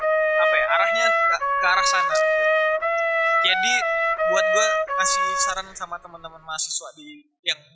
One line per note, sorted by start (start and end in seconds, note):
0.00 0.68 D#5
0.68 1.37 E5
1.39 2.09 C#5
2.09 2.79 D#5
2.80 3.48 E5
3.48 3.81 F#5
3.81 4.16 E5
4.17 4.87 D#5
4.87 5.57 C#5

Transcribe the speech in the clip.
apa ya arahnya ke, ke arah sana gitu. Jadi buat gue ngasih saran sama teman-teman mahasiswa di yang